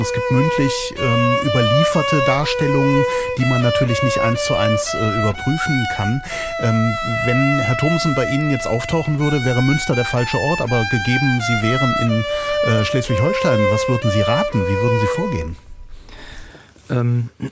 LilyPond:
\new Staff \with { instrumentName = "violin" } { \time 4/4 \tempo 4 = 124 b'2 cis''4 d''4 | cis''4 b'2 e''8 d''8 | cis''4 d''4 e''4 fis''4~ | fis''4 e''2.~ |
e''2. fis''4~ | fis''8 g''8 a''4 g''4. f''8 | e''4 d''2 c''4~ | c''4 d''4 b'2 | }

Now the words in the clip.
Es gibt mündlich ähm, überlieferte Darstellungen, die man natürlich nicht eins zu eins äh, überprüfen kann. Ähm, wenn Herr Thomsen bei Ihnen jetzt auftauchen würde, wäre Münster der falsche Ort aber gegeben, Sie wären in äh, Schleswig-Holstein, was würden Sie raten? Wie würden Sie vorgehen? Ähm,